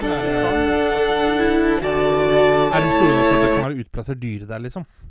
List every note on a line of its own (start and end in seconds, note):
0.00 1.81 D4
0.00 1.38 D4
0.00 1.82 A4
0.00 1.82 F#5
1.38 1.80 E4
1.80 2.72 D3
1.80 2.71 F#4
1.80 2.72 D5
1.80 3.63 A5
2.72 3.64 A3
2.72 3.64 E4
2.72 3.62 C#5